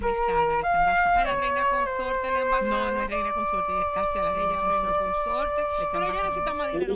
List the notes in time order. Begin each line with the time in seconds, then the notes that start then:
0.01 A#4
0.62 F5
1.24 C#5
1.85 C5
3.10 D5